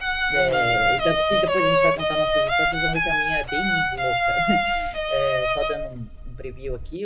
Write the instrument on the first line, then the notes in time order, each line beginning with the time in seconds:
violin
0.00 F#5
0.52 F5
0.99 D#5
1.47 C#5
1.99 D#5
2.48 F5
2.73 F#5
2.95 G#5
3.48 F#5
3.97 F5
4.93 D#5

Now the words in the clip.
É, Uhum. tanto que depois a gente vai contar nossas histórias, vocês vão ver que a minha é bem louca. É, só dando um, um preview aqui,